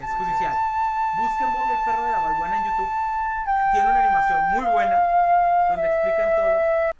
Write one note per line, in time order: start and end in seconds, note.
0.00 3.46 A5
3.46 4.61 G5
4.61 5.76 F5
5.76 6.91 E5